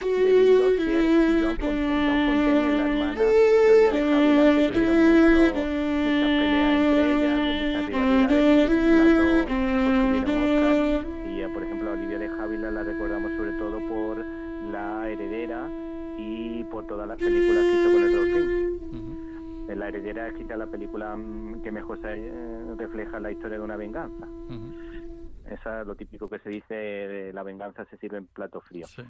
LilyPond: \new Staff \with { instrumentName = "viola" } { \time 4/4 \tempo 4 = 76 fis'4 e'4 d'2 | a'4 d'4 e'4 d'4~ | d'2 c'8 d'8 e'4 | c'4 d'4 e'2~ |
e'1~ | e'4.~ e'16 f'2 e'16~ | e'1~ | e'1 | }